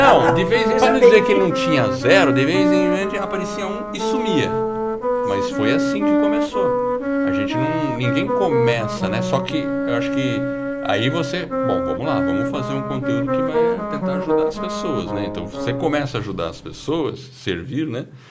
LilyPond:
\new Staff \with { instrumentName = "bassoon" } { \time 4/4 \tempo 4 = 120 e4 a4 b4 c'4 | cis'4 d'4 gis2 | a2 b4 cis'4 | d'4 b4 cis'4 dis'4 |
cis'8 b8 ais8 gis8 fis4 cis'4~ | cis'2. c'4 | cis'4 gis4 cis'8 c'8 ais8 gis8 | fis8 dis8 gis4 gis,4 cis4 | }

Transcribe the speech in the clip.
não, de vez em quando dizer que não tinha zero, de vez em quando aparecia um e sumia. Mas foi assim que começou. A gente não. Ninguém começa, né? Só que eu acho que aí você. Bom, vamos lá, vamos fazer um conteúdo que vai tentar ajudar as pessoas, né? Então você começa a ajudar as pessoas, servir, né?